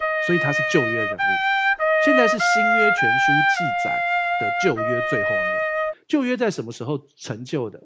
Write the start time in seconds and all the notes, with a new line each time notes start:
0.00 D#5
1.18 G5
1.78 D#5
2.38 F5
2.97 G5
3.56 F5
4.76 D#5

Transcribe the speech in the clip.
所以他是旧约人物，现在是新约全书记载的旧约最后面。旧约在什么时候成就的？